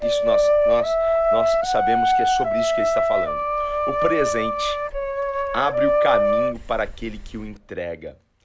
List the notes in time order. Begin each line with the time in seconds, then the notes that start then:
0.00 D5
0.81 E5
1.62 F#5
2.44 E5
3.25 D5
4.92 C#5
5.72 D5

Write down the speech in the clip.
Isso nós, nós, nós sabemos que é sobre isso que ele está falando. O presente abre o caminho para aquele que o entrega